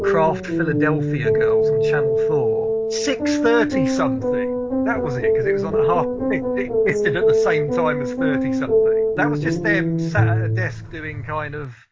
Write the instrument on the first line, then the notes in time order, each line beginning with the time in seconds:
tuba
0.00 G3
0.25 F#3
0.47 E3
0.70 D3
1.23 A3
3.19 D4
3.71 C4
4.21 B3
4.69 C4
4.95 B3
5.21 A3
5.42 G3
5.71 A3
5.93 B3
6.19 C4
6.41 B3
6.69 A3
6.89 G#3
7.19 A3
7.68 B3
8.17 C4
8.67 A3
9.15 D3
9.42 E3
9.54 F3
9.63 E3
10.15 A2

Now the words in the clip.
Kraft Philadelphia girls on Channel 4? 6.30 something. That was it, because it was on at half. It existed at the same time as 30 something. That was just them sat at a desk doing kind of